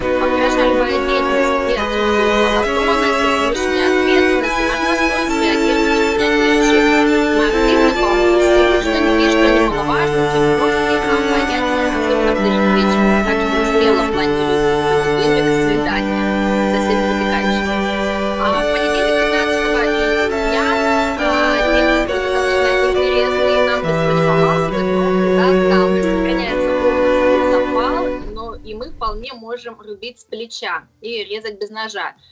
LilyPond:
<<
  \new Staff \with { instrumentName = "violin" } { \time 4/4 \tempo 4 = 68 b'4 cis''4 dis''4 e''4 | fis''4 gis''4 a''4 fis''8 g''8 | a''4. g''4. fis''4~ | fis''2 e''2 |
fis''2 g''2~ | g''4 fis''4. g''8 a''4 | g''4 fis''4 d''4 e''4 | cis''2 b'2 | }
  \new Staff \with { instrumentName = "violin" } { \time 4/4 fis'2 b'4 cis''4 | b'2 a'2~ | a'4 d''4 cis''4 a'4~ | a'4 b'2 a'4~ |
a'2 b'2 | d''2. e''4 | d''4 cis''4 b'2~ | b'4 ais'4 fis'2 | }
  \new Staff \with { instrumentName = "viola" } { \time 4/4 dis'4 cis'4 gis'2 | fis'4 e'2 d'4~ | d'8 e'8 f'4 e'4 d'4~ | d'2. cis'4 |
d'1 | b'4 a'2. | d'8 e'8 fis'2 g'4 | fis'4. e'8 d'2 | }
  \new Staff \with { instrumentName = "cello" } { \time 4/4 b4 ais4 gis4 cis'4 | dis'4 e'4 cis'4 d'4~ | d'8 c'8 ais4 a4 d4 | d'8 cis'8 b8 a8 g4 a4 |
d2 g2~ | g4 d'2 cis'4 | b4 ais4 b4 e4 | fis2 b2 | }
>>